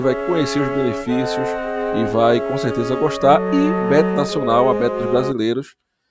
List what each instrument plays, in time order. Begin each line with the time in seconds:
0.00 cello C#4, horn G#4 C#5, flute E5
1.05 cello C4, horn A4 D#5, flute F#5
1.62 horn G#4
2.13 cello C#4, horn C#5, flute E5
2.69 flute D#5
3.21 cello F#3, horn A4
4.27 cello G#3, horn G#4 C5
4.81 horn F#4